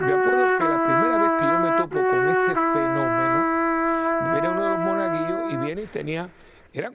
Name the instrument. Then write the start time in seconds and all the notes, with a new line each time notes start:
trumpet
0.00 F#4
0.60 E4
1.91 F#4
2.55 E4